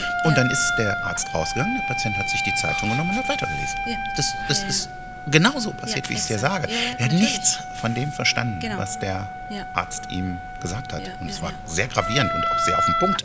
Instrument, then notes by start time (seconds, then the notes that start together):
oboe
0.00 F5
1.20 G5
4.79 F#5
11.98 E5